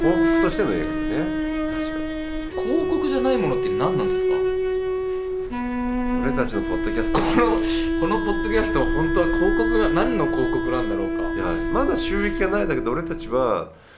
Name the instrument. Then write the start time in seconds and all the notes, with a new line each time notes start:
viola
0.00 E4
0.50 D#4
2.51 F#4
5.49 B3
6.51 E4